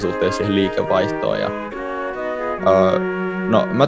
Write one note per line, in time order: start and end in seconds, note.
0.00 0.21 C4
0.00 1.71 D#4
0.00 0.86 G#4
0.00 0.41 C5
0.21 0.43 C#4
0.41 0.84 D#4
0.41 1.27 A#4
0.84 1.27 D#3
0.84 1.29 G4
1.29 1.72 G#3
1.29 1.74 G#4
1.29 1.70 B4
1.70 2.14 A#3
1.70 2.14 C#4
1.70 2.39 F#4
1.70 2.13 C#5
2.14 2.57 B3
2.14 2.36 D#4
2.14 2.57 D#5
2.36 2.57 F4
2.36 2.59 G#4
2.57 3.86 F#3
2.57 3.65 F#4
2.57 3.86 A#4
2.57 3.86 C#5
3.66 3.86 E4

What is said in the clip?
suhteessa siihen liikevaihtoon. Ja, uh, no, mä